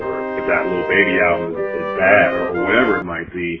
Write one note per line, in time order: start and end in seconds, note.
0.00 0.74 C4
0.00 1.53 D#4
0.00 0.99 G4
0.00 1.52 C5
0.77 1.03 A#3
0.99 1.54 G#3
0.99 1.49 C5
1.50 2.00 G3
1.50 2.55 G4
1.50 2.00 B4
1.50 2.00 D5
2.00 2.51 C4
2.00 2.54 C5
2.00 2.51 D#5
2.53 3.02 D4
2.53 3.02 F4
2.53 2.79 A#4
2.53 3.02 F5
2.79 3.02 G#4